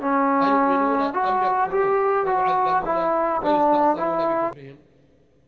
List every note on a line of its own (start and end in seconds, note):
0.00 1.13 C#4
1.13 1.70 F#4
1.70 2.25 G4
2.25 2.82 F#4
2.84 3.41 E4
3.42 3.96 D4
3.96 4.53 E4